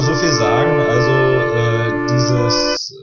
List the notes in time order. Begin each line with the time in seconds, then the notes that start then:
0.00 D3 F4 A4 D5
1.87 D4
2.35 B4